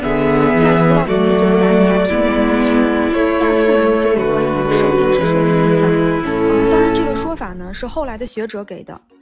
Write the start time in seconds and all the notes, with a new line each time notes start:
0.00 D3 B3 G#4 E5
0.53 E3
1.06 F#3 A3 F#4 D5
2.08 G#3 B3 E4
3.13 A3 C#5
4.16 D3 F#4 B4
4.67 G#3
4.93 F#3
5.19 E3 G#3 E4
6.22 A2 C#4 A4